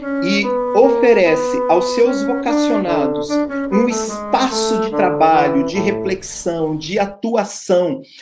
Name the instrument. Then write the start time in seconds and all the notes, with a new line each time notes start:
bassoon
0.00 C#4
0.41 B3
0.81 A#3
1.23 B3
2.03 C#4
2.46 D4
2.84 D3
3.28 D4
3.48 C#4
3.70 B3
3.89 A3
4.06 G#3
4.49 A3
4.90 D3
5.30 E3
5.73 A2